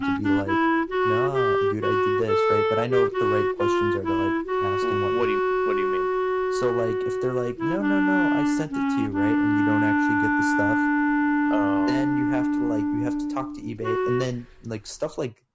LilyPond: \new Staff \with { instrumentName = "clarinet" } { \time 4/4 \tempo 4 = 135 cis'8 d'8 e'4 fis'4 g'4 | fis'4 a'4. g'8 fis'4 | f'4 e'4 fis'2~ | fis'1~ |
fis'4 e'8 d'2 cis'8~ | cis'8 d'2.~ d'8~ | d'1~ | d'2. fis'4 | }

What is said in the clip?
to be like, "Nah, dude, I did this," right? But I know what the right questions are to like ask and what. What do you What do you mean? So like, if they're like, "No, no, no, I sent it to you," right, and you don't actually get the stuff, Oh, then you have to like you have to talk to eBay, and then like stuff like